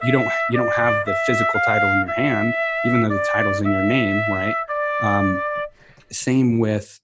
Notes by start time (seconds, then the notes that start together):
0.00 E5
0.53 D5
1.06 E5
1.54 F5
2.07 E5
3.09 D5
3.64 E5
4.67 D5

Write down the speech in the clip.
you don't you don't have the physical title in your hand, even though the title's in your name. Right. Um, same with